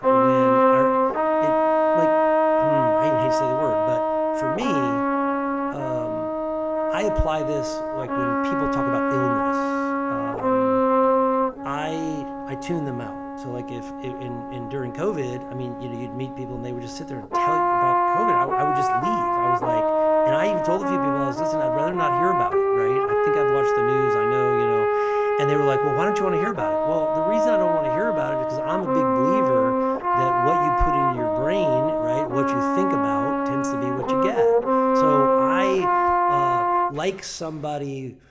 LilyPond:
\new Staff \with { instrumentName = "trombone" } { \time 4/4 \tempo 4 = 52 c'4 dis'2. | cis'4 dis'2 cis'4~ | cis'4 c'4 cis'2~ | cis'2. f'4 |
fis'8 f'8 dis'4 cis'8 dis'8 f'8 g'8 | gis'2. dis'4~ | dis'4 c'4 f'4 dis'4 | cis'4. c'16 ais16 c'4 f'4 | }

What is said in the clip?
when our, it, like, I even hate to say the word, but for me, um, I apply this like when people talk about illness. Um, I I tune them out. So like if in, in during COVID, I mean, you know, you'd meet people and they would just sit there and tell you about COVID. I, I, would just leave. I was like, and I even told a few people, I was listen, I'd rather not hear about it. Right? I think I've watched the news. I know, you know, and they were like, well, why don't you want to hear about it? Well, the reason I don't want to hear about it is because I'm a big believer that what you put into your brain, right, what you think about, tends to be what you get. So I uh, like somebody,